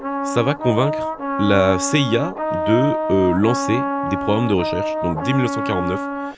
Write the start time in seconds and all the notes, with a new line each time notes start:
0.00 C#4
0.59 D#4
1.18 C#4
2.37 D#4
3.40 C#4
4.56 D#4
5.19 C#4